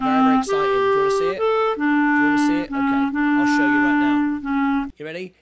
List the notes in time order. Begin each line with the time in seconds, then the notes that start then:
0.00 C4
0.46 G4
1.36 A4
1.76 D4
2.68 C#4
3.11 D4
4.41 C#4